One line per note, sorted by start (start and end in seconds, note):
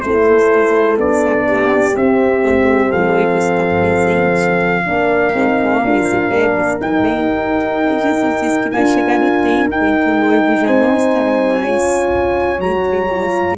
0.00 0.97 A3
0.00 0.97 E4
0.00 1.47 A4
0.00 0.97 C5
0.97 1.94 B3
0.97 1.94 D4
0.97 1.96 D5
1.47 2.89 G4
1.95 2.92 C4
1.95 4.85 C4
1.95 2.92 E5
2.89 4.86 F3
2.89 4.82 A4
2.89 6.79 F5
4.85 5.33 A#3
4.85 5.32 D4
4.85 10.65 A#4
5.32 5.82 C4
5.32 5.81 D#4
5.84 6.29 D4
5.84 6.32 F4
6.29 6.78 A#3
6.29 6.79 D4
6.79 8.72 D#4
6.79 8.74 D#4
6.79 8.71 G5
8.71 9.70 D4
8.71 9.67 F4
8.71 9.68 G#5
9.67 11.60 D#4
9.67 10.66 D#4
9.67 10.66 G5
10.65 11.64 C4
10.65 11.61 C5
10.65 12.60 G#5
11.61 12.58 C#4
11.61 12.58 F4
11.61 13.55 C#5
12.58 13.55 F#3
12.58 13.07 F#4
12.58 13.55 A#5
13.10 13.55 F4